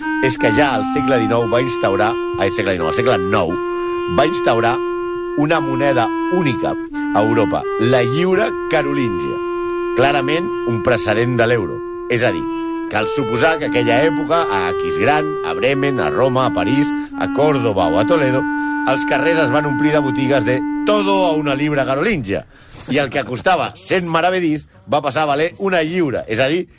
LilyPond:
\new Staff \with { instrumentName = "clarinet" } { \time 4/4 \tempo 4 = 87 dis'8 d'8 c'4 f'2 | g'4 f'2. | e'2 d'4 g'4 | f'1~ |
f'4.~ f'16 e'4 a'4 d'16~ | d'8. g'2 fis'4 d'16~ | d'8. cis'4 d'2~ d'16~ | d'1 | }